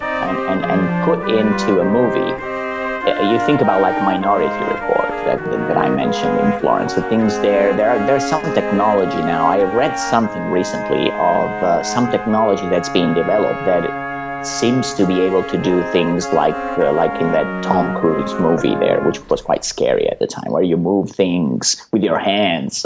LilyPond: <<
  \new Staff \with { instrumentName = "flute" } { \time 4/4 \tempo 4 = 100 dis''4 d''2 c''4 | dis''4 f''4 g''4 f''4~ | f''4 dis''4 f''4 fis''4~ | fis''4 f''4 dis''4 f''4 |
g''4 gis''2 fis''4~ | fis''8 f''2.~ f''8~ | f''2 gis''4 f''4~ | f''4 dis''2 cis''4 | }
  \new Staff \with { instrumentName = "trumpet" } { \time 4/4 d''8 c''4. b'4 g'4 | c''4. ais'4. c''4 | ais'8 gis'8 fis'4 gis'4 fis'4 | gis'1 |
ais'4 c''2.~ | c''8 cis''2.~ cis''8~ | cis''4 gis'2. | ais'2 gis'8 fis'8 f'4 | }
  \new Staff \with { instrumentName = "trombone" } { \time 4/4 dis'8 g'8 gis'8 d'8 g'8 f'8 dis'4 | g'4 f'4 dis'8 d'8 dis'4 | d'4 ais4 b4 cis'4 | gis4 cis'4 gis4 cis'4~ |
cis'4 dis'2. | gis'1~ | gis'4 cis'4 dis'4 cis'4~ | cis'2 c'4 gis4 | }
  \new Staff \with { instrumentName = "cello" } { \time 4/4 c'4 f4 g4 c4 | c'4 d'4 dis'4 gis4 | ais4 dis4 gis4 ais4 | c'4 cis'4 c'4 cis'4 |
ais4 gis2.~ | gis4 cis2.~ | cis4 cis'4 c'4 cis'8 c'8 | ais8 gis8 fis4 gis4 cis4 | }
>>